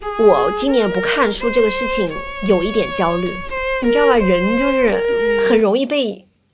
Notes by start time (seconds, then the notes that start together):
0.02 G#4
0.68 A#4
1.40 C5
2.10 C#5
3.50 C5
3.83 A#4
4.19 C5
4.91 A#4